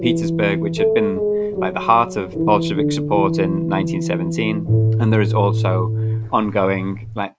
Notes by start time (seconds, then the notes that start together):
0.00 E3
0.77 A3
1.14 G#3
1.54 F#3
2.35 E3
2.73 D3
3.10 E3
4.67 A2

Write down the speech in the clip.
Petersburg, which had been like the heart of Bolshevik support in 1917, and there is also ongoing like